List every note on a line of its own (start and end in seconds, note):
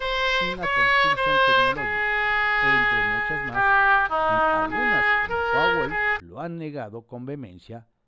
0.00 0.55 C5
0.62 1.16 C#5
1.16 1.75 C5
1.76 3.52 G#4
3.53 4.09 G4
4.09 4.68 D#4
4.70 5.29 G#4
5.29 5.88 A#4
5.90 6.19 G#4